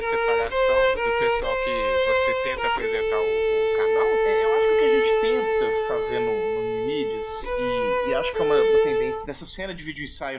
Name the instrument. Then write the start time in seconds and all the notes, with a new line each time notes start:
violin
0.00 A#4
0.50 C5
0.95 A#4
1.43 C5
2.56 A#4
2.81 A4
7.45 B4
8.33 A4